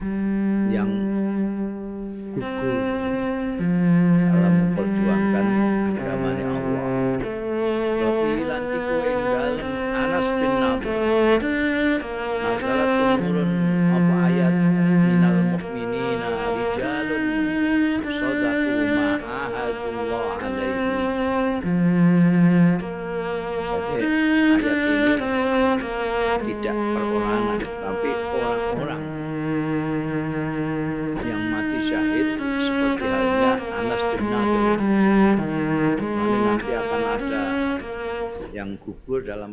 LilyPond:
\new Staff \with { instrumentName = "cello" } { \time 4/4 \tempo 4 = 50 g2 c'4 f4 | g4 c4 a4 b4 | c'4 a8 d'8 ais8 c'8 f4~ | f4 ais4 dis'4 d'4 |
ais4 c'4 f4 ais4 | dis'8 d'8 c'8 ais8 gis4 ais4 | dis2 dis'4 cis'8 c'8 | ais8 gis8 g8 dis8 gis8 ais8 cis'8 ais8 | }